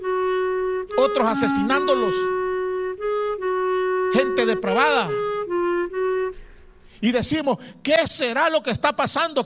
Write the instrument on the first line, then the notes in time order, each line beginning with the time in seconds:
clarinet
0.00 F#4
0.88 G#4
1.28 C#4
1.69 F#4
2.97 G#4
3.38 F#4
4.62 A#4
5.04 G#4
5.46 F4
5.89 F#4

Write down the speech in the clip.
otros asesinándolos, gente depravada. Y decimos, ¿qué será lo que está pasando?